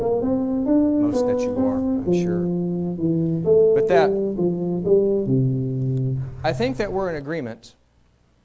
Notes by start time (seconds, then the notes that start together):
0.00 A#3
0.21 C4
0.65 D4
1.12 B3
1.55 C4
2.05 F3
2.97 E3
3.44 A3
3.90 G3
4.37 F3
4.84 G3
5.26 C3